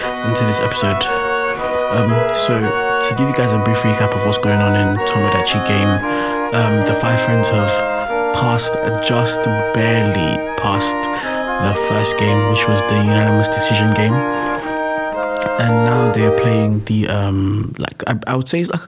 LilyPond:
<<
  \new Staff \with { instrumentName = "clarinet" } { \time 4/4 \tempo 4 = 115 dis''4. e''8 fis''4 dis''4 | e''4 fis''4 dis''2~ | dis''8 fis''4 ais''4 gis''4.~ | gis''8 g''2 f''4.~ |
f''8 g''2.~ g''8 | gis''8 ais''4 gis''4 ais''4. | gis''4 g''2 gis''4 | g''4 f''2 dis''4 | }
  \new Staff \with { instrumentName = "violin" } { \time 4/4 b'2 cis''4 b'4~ | b'4 cis''4 b'2~ | b'4. cis''4 dis''4 ais'8~ | ais'4. c''2 ais'8~ |
ais'1~ | ais'4. dis''2 d''8~ | d''4 ais'2.~ | ais'4 c''4 ais'8 gis'8 g'4 | }
  \new Staff \with { instrumentName = "trombone" } { \time 4/4 fis'1 | gis'4 fis'2.~ | fis'8 dis'4 fis'2 f'8~ | f'8 dis'2. d'8~ |
d'8 dis'2.~ dis'8~ | dis'8 f'4 dis'8 f'8 g'4 f'8~ | f'4 dis'2 f'4 | dis'2 d'4 ais4 | }
  \new Staff \with { instrumentName = "bassoon" } { \time 4/4 b,4 b4 ais4 b4 | ais8 gis8 ais4 b2~ | b4. ais4 c'4 d'8~ | d'8 dis'8 d'8 c'8 ais8 gis4 ais8~ |
ais8 dis2. dis'8~ | dis'8 d'4 c'4 ais4.~ | ais4 dis4 dis'4 d'4 | dis'4 gis4 ais4 dis4 | }
>>